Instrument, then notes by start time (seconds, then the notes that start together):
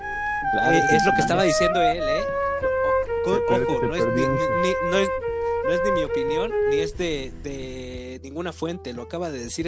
flute
0.00 G#5
0.43 G5
1.33 D#5
1.72 F5
1.97 D#5
2.17 C#5
2.61 C5
3.07 A#4
3.95 C5
5.20 A#4
5.63 C5
6.07 A#4
6.48 G#4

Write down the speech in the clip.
Claro, eh, es lo que estaba diciendo él, ¿eh? No, o- ojo, no es, ni- no, es, no es ni mi opinión, ni es de, de ninguna fuente, lo acaba de decir